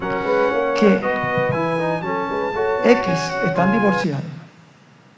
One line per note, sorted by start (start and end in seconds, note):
0.00 0.23 F#3
0.00 1.02 C#4
0.00 0.24 A#4
0.00 1.01 F#5
0.23 0.49 G#3
0.23 0.49 B4
0.49 1.02 A#3
0.49 1.00 C#5
1.01 1.53 B3
1.01 1.52 F#4
1.01 2.02 B4
1.01 1.51 D#5
1.51 2.01 E3
1.51 1.78 E4
1.51 2.01 G#5
1.78 2.03 D#4
2.01 2.26 F#3
2.01 2.53 C#4
2.01 2.28 A4
2.01 3.03 A5
2.28 2.54 G#3
2.28 2.53 B4
2.54 2.78 A3
2.54 3.54 F#4
2.54 3.82 C#5
2.78 3.03 B3
3.06 3.54 C#4
3.06 3.30 G#5
3.30 3.55 F#5
3.54 4.04 C#3
3.54 4.04 F4
3.54 4.04 G#5
3.83 4.04 B4